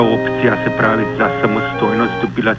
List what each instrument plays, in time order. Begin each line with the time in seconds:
0.00 tuba C4, trombone D#4, horn G4, trumpet D#5
0.59 horn G#4
1.15 trombone C#4, tuba C#4, trumpet F5
1.71 tuba A#3, horn A#4, trumpet G5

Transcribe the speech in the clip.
opcija, se pravi za samostojnost, dobila